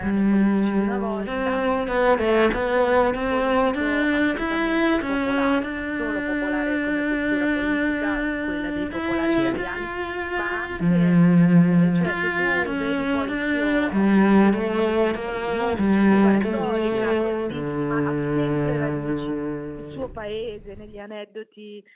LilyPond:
\new Staff \with { instrumentName = "cello" } { \time 4/4 \tempo 4 = 96 g2 c'4 b8 a8 | b4 c'4 d'4 e'4 | cis'4 d'2.~ | d'2~ d'16 e'4 f'8.~ |
f'4~ f'16 f2 f'8.~ | f'16 cis'4 d'4 g4 a8.~ | a16 ais4 g4 a4.~ a16 | d1 | }